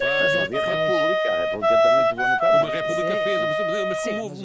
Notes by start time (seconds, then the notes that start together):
0.00 C#5
0.52 D#5
1.61 E5
2.16 F#5
2.39 E5
2.64 D#5